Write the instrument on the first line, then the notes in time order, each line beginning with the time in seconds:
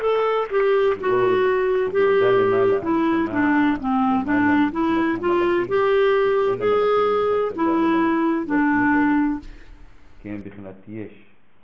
clarinet
0.00 A4
0.50 G4
1.00 F#4
1.91 G4
2.81 E4
3.31 D4
3.80 C4
4.24 D4
4.71 E4
5.19 F4
5.68 G4
6.58 G#4
7.55 E4
8.45 D4